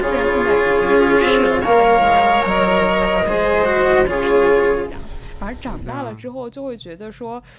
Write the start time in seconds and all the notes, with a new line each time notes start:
0.00 C#3 F4 G#4 C#5
0.83 C#4
1.22 C4
1.61 A#3 A#4 C#5 F5
2.00 G#3
2.45 F#3 D#5
3.25 G#3 G#4 C5
3.64 F#4
4.06 C#3 F4 G#4 C#5